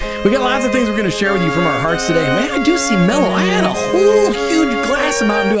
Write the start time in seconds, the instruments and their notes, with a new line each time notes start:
0.00 cello G#3, viola G#4, violin C5 D#5
1.23 cello C#4, violin C#5 F5
1.87 cello C4, violin D#5 F#5
2.47 cello C#4, violin C#5 F5
3.07 cello F#3, viola A#4, violin D#5
3.72 cello G#3, viola G#4, violin C5
4.33 cello C#4, violin C#5 F5
4.95 cello C4, viola A#4, violin G5
5.11 cello A#3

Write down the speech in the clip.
We got lots of things we're going to share with you from our hearts today. Man, I do see mellow. I had a whole huge glass of Mountain Dew.